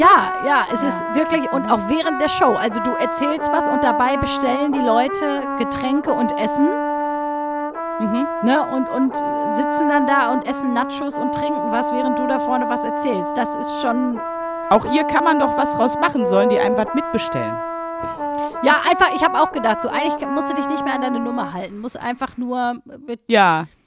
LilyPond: \new Staff \with { instrumentName = "trombone" } { \time 4/4 \tempo 4 = 89 fis'4 e'2 fis'4 | e'4 d'4 cis'4 d'8 g'8 | cis'4 d'2~ d'8 e'8~ | e'4. d'2 cis'8~ |
cis'8 d'2.~ d'8~ | d'4 e'4 d'2 | b4 e'2 d'8 e'8 | fis'4 e'8 d'8 cis'2 | }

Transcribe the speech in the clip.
Ja, ja, es Ja, ist wirklich und auch während der Show. Also du erzählst was und dabei bestellen die Leute Getränke und Essen. Mhm. Ne, und, und sitzen dann da und essen Nachos und trinken was, während du da vorne was erzählst. Das ist schon Auch hier kann man doch was draus machen, sollen die einem was mitbestellen. Ja, einfach, ich habe auch gedacht, so eigentlich musst du dich nicht mehr an deine Nummer halten, muss einfach nur mit, Ja,